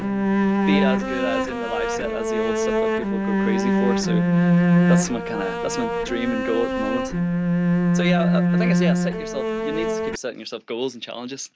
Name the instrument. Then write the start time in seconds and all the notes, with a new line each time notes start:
cello
0.00 G3
1.00 C4
1.47 A#3
2.01 A3
3.01 G3
4.04 F3
5.06 A#3
6.07 C4
7.11 F3
9.12 A3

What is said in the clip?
be as good as in the live set as the old stuff that people go crazy for. So that's my kind of that's my dream and goal at the moment. So yeah, I think it's yeah, set yourself. You need to keep setting yourself goals and challenges.